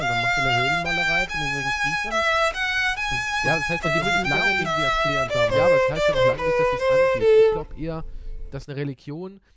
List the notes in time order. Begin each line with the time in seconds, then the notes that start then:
0.00 F5
0.85 G5
1.29 G#5
2.10 E5
2.54 F#5
2.96 G#5
3.82 E5
4.03 F5
4.24 G5
4.64 E5
5.29 D5
5.49 C5
5.95 D5
6.13 C5
6.38 B4
6.79 C5
7.19 A4